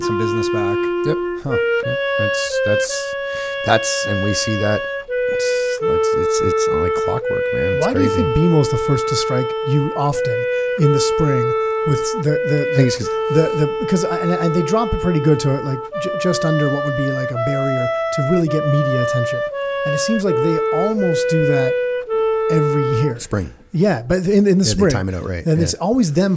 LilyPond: \new Staff \with { instrumentName = "clarinet" } { \time 4/4 \tempo 4 = 83 f'2 ais'8 cis''4 c''8 | cis''2. b'4 | a'2 b'4 a'4~ | a'2 b'4 a'4~ |
a'4 b'4 a'2~ | a'2 d''2 | e''4. d''4. cis''4 | a'4 b'4. a'4. | }